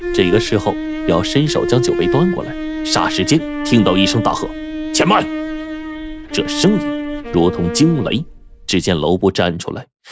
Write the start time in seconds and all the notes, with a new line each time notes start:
0.00 F4
0.47 D#4
1.46 F4
2.39 D#4
3.37 D4
4.33 D#4
6.30 D4
7.23 A#3